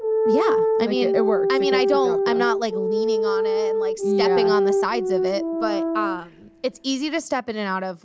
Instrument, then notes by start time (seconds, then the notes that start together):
horn
0.00 A4
0.87 G4
2.69 A4
3.98 G4
4.90 F#4
5.31 E4